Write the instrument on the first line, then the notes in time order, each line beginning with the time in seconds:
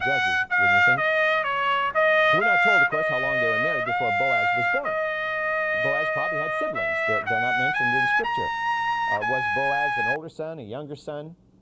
trumpet
0.00 F#5
0.49 F5
0.97 D#5
1.43 C#5
1.94 D#5
2.40 F5
2.91 D#5
3.85 F5
4.84 D#5
6.74 E5
7.26 F#5
7.74 G#5
8.23 A#5
9.20 G#5